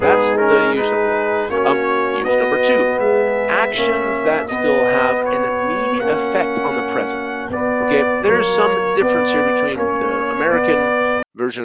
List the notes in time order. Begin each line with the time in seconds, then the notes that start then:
0.00 G#3 B3 D#4 G#4
0.37 C#4 A#4
0.75 D#4 G#4 B4
1.49 A#3 C#4 F#4 C#5
2.23 B3 D#5
2.98 G#3 G#4 E5
3.75 A#3 C#4 F#4
4.48 B3 D#5
5.25 C#5
5.99 A#3 C#4 F#5
7.49 B3 D5
8.24 F#3 A#3 C#5
8.98 B3 D5
9.73 A#3 C#4 C#5
10.48 B3 D5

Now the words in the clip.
that's the use number one. Um, use number two, actions that still have an immediate effect on the present. Okay, there is some difference here between the American version